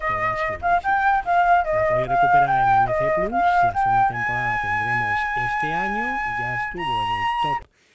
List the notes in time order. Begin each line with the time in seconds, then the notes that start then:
0.00 D#5
0.61 F5
0.83 G5
1.24 F5
1.64 D#5
2.07 F5
2.47 G5
2.87 D#5
3.31 F5
3.73 G5
4.12 G#5
6.77 A#5